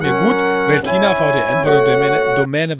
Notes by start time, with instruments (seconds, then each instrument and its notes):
0.00 tuba F#3, trombone C#4, horn A#4, trumpet F#5
0.82 tuba C#4, trombone E4, horn C#5, trumpet G#5
1.64 tuba A3, trombone F#4, trumpet F#5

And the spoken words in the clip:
mir gut. Veltliner VDN von der Domäne, Domäne